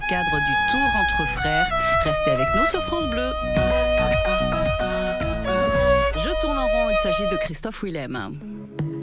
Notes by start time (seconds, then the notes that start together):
0.00 G#5
1.36 F#5
1.70 E5
2.04 D#5
2.37 E5
2.74 D#5
5.45 C#5
6.13 D#5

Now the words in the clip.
cadre du Tour entre frères. Restez avec nous sur France Bleu. Je tourne en rond. Il s'agit de Christophe Willem.